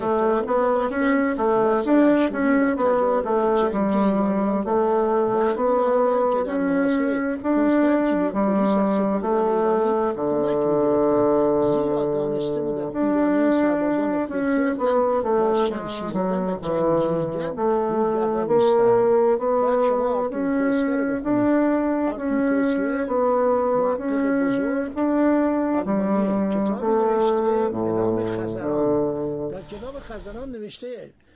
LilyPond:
\new Staff \with { instrumentName = "bassoon" } { \time 4/4 \tempo 4 = 65 a8 b8 cis'8 a8 d'8 cis'8 b8 a8 | g4 a4 b4 cis'4 | d'4 g4 a4 d4~ | d2 d'4. cis'8 |
b8 a8 gis8 fis8 e4 a4 | ais4 b4 cis'4 d'4 | cis'4 b4 cis'4 d'4 | g4 a4 a,4 d4 | }